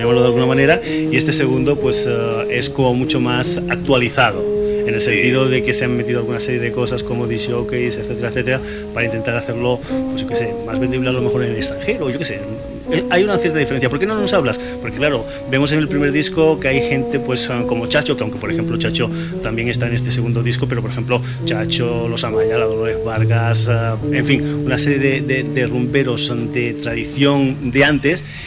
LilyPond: \new Staff \with { instrumentName = "tuba" } { \time 4/4 \tempo 4 = 70 ais4 dis4 gis4 cis8 dis8 | f8 cis8 gis2.~ | gis2~ gis8 cis'4 c'8 | ais8 c'8 gis8 cis'4. b8 ais8~ |
ais8 b4 cis'4 fis4 ais8~ | ais8 b4 e4 fis8 b,4~ | b,4 e4 a4 a,4 | d1 | }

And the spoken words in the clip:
llamarlo de alguna manera, y este segundo, pues, es como mucho más actualizado. En el sentido de que se han metido alguna serie de cosas como disc showcase, etcétera, etcétera, para intentar hacerlo, pues yo qué sé, más vendible a lo mejor en el extranjero, yo qué sé. Eh, Hay una cierta diferencia. ¿Por qué no nos hablas? Porque claro, vemos en el primer disco que hay gente pues ah, como Chacho, que aunque por ejemplo Chacho también está en este segundo disco, pero por ejemplo Chacho, Los Amaya, la Dolores Vargas, ah, en fin, una serie de, de- de rumberos de tradición de antes